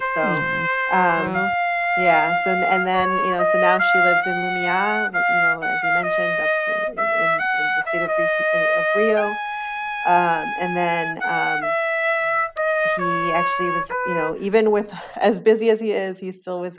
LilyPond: \new Staff \with { instrumentName = "trumpet" } { \time 4/4 \tempo 4 = 134 c''2. f''4~ | f''2~ f''8 cis''4 dis''8~ | dis''8 f''4 fis''2 f''8~ | f''8 fis''8 f''8 dis''2 e''8~ |
e''8 fis''4 e''8 dis''2~ | dis''8 gis''2.~ gis''8~ | gis''4 fis''4 e''2 | dis''4 cis''2 b'4 | }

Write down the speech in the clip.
So, um, Wow. yeah. So and then you know, so now she lives in Lumiar, you know, as he mentioned, up in in, in the state of of Rio. Um, and then um, he actually was, you know, even with as busy as he is, he still was